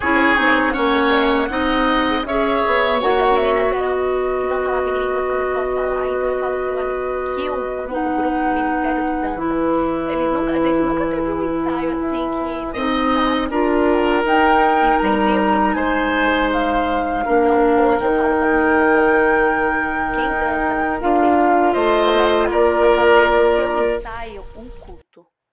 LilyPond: <<
  \new Staff \with { instrumentName = "flute" } { \time 4/4 \tempo 4 = 80 cis''4 fis''2 e''4 | fis''8 e''8 dis''2.~ | dis''2~ dis''8 fis''4.~ | fis''8 gis''2.~ gis''8~ |
gis''2. g''4 | ais''4 gis''4 f''2 | g''1 | f''4 dis''4 d''2 | }
  \new Staff \with { instrumentName = "oboe" } { \time 4/4 gis'4 cis''4 dis''4 cis''4~ | cis''4 b'2.~ | b'1~ | b'1~ |
b'4 dis''4 ais'2~ | ais'4 c''2 ais'4~ | ais'1~ | ais'4 c''4 ais'2 | }
  \new Staff \with { instrumentName = "clarinet" } { \time 4/4 e'8 dis'8 cis'4 dis'4 gis'4 | fis'1~ | fis'2~ fis'8 dis'4.~ | dis'8 e'2.~ e'8~ |
e'4 dis'4 f'4 dis'4~ | dis'2. d'4 | dis'1 | f'1 | }
  \new Staff \with { instrumentName = "bassoon" } { \time 4/4 cis'8 c'8 ais4 c'4 cis'8 b8 | ais4 b2.~ | b1~ | b8 e2.~ e8 |
e'4 c'4 d'4 dis'4 | g4 gis2 ais4 | dis2. dis'4 | d'4 a4 ais2 | }
>>